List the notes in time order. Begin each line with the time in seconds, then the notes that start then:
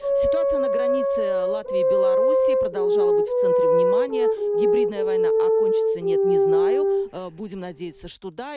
0.00 C#5
1.64 C5
2.72 G#4
3.26 B4
4.09 A4
4.36 G#4
4.95 A4
6.00 G4